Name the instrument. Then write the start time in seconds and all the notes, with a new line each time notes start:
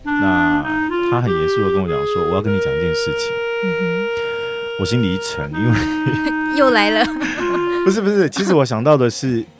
clarinet
0.04 D4
0.63 D#4
0.89 F4
1.24 G4
1.84 G#4
2.43 A#4
5.50 D#4
7.37 F4